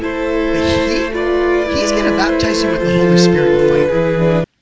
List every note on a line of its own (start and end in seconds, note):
0.00 1.70 A3
0.00 1.11 E4
0.00 1.12 A4
0.00 1.13 C5
1.12 1.66 F4
1.12 2.78 B4
1.12 2.25 D5
1.66 2.25 G#3
1.66 2.77 E4
2.25 2.81 A3
2.25 3.34 C5
2.78 3.36 F3
2.78 3.90 F4
2.78 3.89 A4
3.34 3.91 D3
3.34 4.44 B4
3.89 4.44 E3
3.89 4.18 E4
3.89 4.44 G#4
4.18 4.44 D4